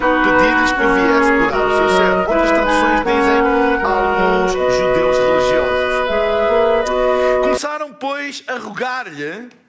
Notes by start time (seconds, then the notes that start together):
0.00 B3 D#4 F#4 B4
0.75 A#3 C#4 C#5
1.16 G#4
1.48 G#3 F#4 A#4 D#5
1.89 F#3
2.26 G#3 E4 B4 E5
2.63 D#4 G#5
3.03 A#3 C#4 C#5 F#5
3.43 B4
3.78 G#3 F#4 A#4
4.16 F#3
4.53 B3 B4 D#5
6.06 G#3 G#4 E5
6.47 A#3
6.82 B3 F#4 D#5